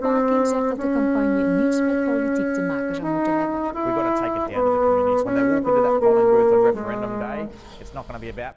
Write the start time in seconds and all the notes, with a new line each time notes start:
0.00 C4
0.77 C#4
3.02 D#4
3.74 E4
4.52 B3
5.24 C#4
5.63 B3
6.00 A#3
6.73 G#3